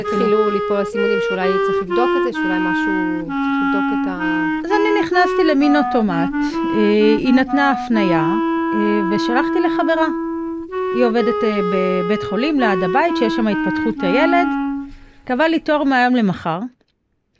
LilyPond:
\new Staff \with { instrumentName = "clarinet" } { \time 4/4 \tempo 4 = 129 gis'2 ais'4 g'4 | f'4 dis'2 cis'4~ | cis'4 dis'4 e'4 fis'4 | b4 cis'8 d'8 e'4 d'8 cis'8 |
b4 e'2.~ | e'2. fis'4 | gis'2. fis'4 | e'4 dis'4 cis'2 | }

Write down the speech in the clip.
התחילו ליפול הסימונים שאולי צריך לבדוק את זה, שאולי משהו, צריך לבדוק את ה... אז אני נכנסתי למין אוטומט, אה, היא נתנה הפנייה, אה, ושלחתי לחברה. היא עובדת אה, בבית חולים ליד הבית, שיש שם התפתחות הילד. קבע לי תור מהיום למחר.